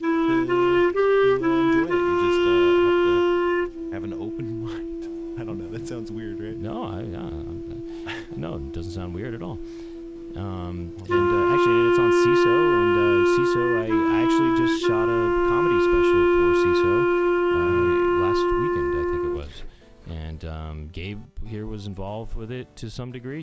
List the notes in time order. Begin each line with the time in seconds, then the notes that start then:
0.00 E4
0.46 F4
0.93 G4
1.40 E4
1.88 F4
3.67 E4
11.08 F4
13.87 E4
14.80 F4